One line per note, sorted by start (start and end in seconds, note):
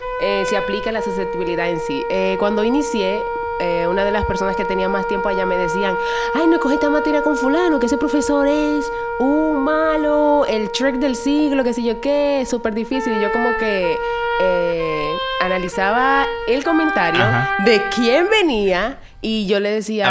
0.00 0.92 B4
0.94 12.91 A#4
12.91 13.81 A4
13.81 14.73 A#4
14.78 15.70 C5
15.71 16.63 A#4
16.63 18.48 G4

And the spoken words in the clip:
eh, se aplique a la susceptibilidad en sí. Eh, cuando inicié, eh, una de las personas que tenía más tiempo allá me decían, ay, no coge esta materia con fulano, que ese profesor es un malo, el trick del siglo, qué sé yo qué, súper difícil. Y yo como que eh, analizaba el comentario Ajá. de quién venía y yo le decía...